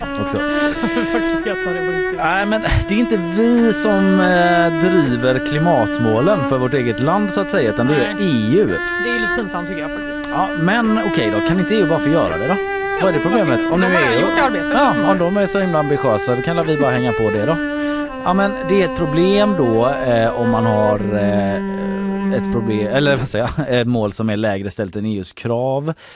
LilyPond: \new Staff \with { instrumentName = "cello" } { \time 4/4 \tempo 4 = 83 cis'8 d'8 e'4 fis'4 e'4~ | e'4 d'4 e'4 d'4~ | d'8 cis'8 d'2. | f'4 d'2 e'4 |
d'4 g'4 e'4 f'8 e'8 | d'4 g'2 a'4 | d'4 c'2. | b4 g2. | }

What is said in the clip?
också. Jag vill faktiskt veta det på riktigt. Nej men det är inte vi som eh, driver klimatmålen för vårt eget land så att säga utan det är Nej. EU. Det är ju lite pinsamt tycker jag faktiskt. Ja, men okej då, kan inte EU bara få göra det då? Vad är det varför problemet? inte? De har redan gjort arbetet, Ja, uppenbarligen. om de är så himla ambitiösa då kan vi bara hänga på det då. Ja men det är ett problem då eh, om man har eh, ett problem, eller vad säger jag, ett mål som är lägre ställt än EUs krav.